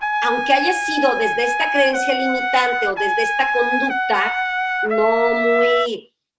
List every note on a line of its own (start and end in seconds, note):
0.00 1.93 G#5
1.93 2.92 F#5
2.96 3.89 G#5
3.89 4.87 F#5
4.89 5.86 E5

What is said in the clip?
aunque haya sido desde esta creencia limitante o desde esta conducta no muy